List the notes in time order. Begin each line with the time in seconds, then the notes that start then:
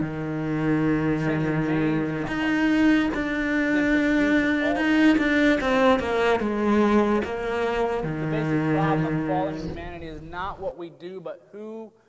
0.00 D#3
2.27 D#4
3.14 D4
4.76 D#4
5.17 D4
5.60 C4
5.99 A#3
6.40 G#3
7.24 A#3
8.03 D#3